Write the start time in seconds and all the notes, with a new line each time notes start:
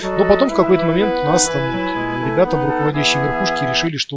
0.00 F#3 F#4 A4 D#5
0.47 G#3 E4 B4 E5
0.75 E3
0.97 B3 F#5
1.20 D#4
1.42 E3 E4 G#5
1.72 F#3
1.94 G#3
2.20 A3
2.42 B3 D#4 F#5
2.67 A4
2.92 E3 B3 G#4 E5